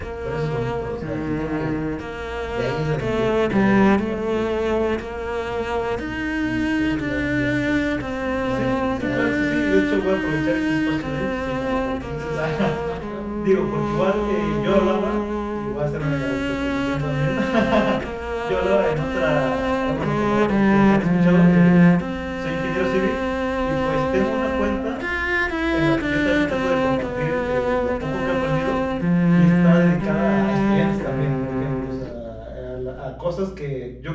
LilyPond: \new Staff \with { instrumentName = "cello" } { \time 4/4 \tempo 4 = 60 ais4 dis4 ais4 a8 g8 | a4 ais4 dis'4 d'4 | c'4 d'4 dis'4 c'4 | ais4 gis2. |
cis'4 c'4 ais4 c'4 | gis8 g8 f4 c'2~ | c'4 f'8 e'8 d'8 c'8 b4 | c'4 f4 g4 c4 | }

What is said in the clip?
Pero eso es bonito, o sea, y tengo que, de ahí es de donde yo tuve luego el hincapié de querer, como que decir, me gustaría llegar un día a eso, o sea, dar- Sí, sí, claro que eso. sí. De hecho, voy a aprovechar este espacio de si me lo permites. sí, sí. No, claro. Digo, porque igual eh, yo hablaba, y voy a hacerme autopromoción también. yo hablaba en otra, eh, bueno, como lo, lo que han escuchado, eh, soy ingeniero civil y pues tengo una cuenta en la que yo también trato de compartir eh, lo poco que he aprendido y está dedicada a estudiantes también, por ejemplo, o sea, a, a cosas que yo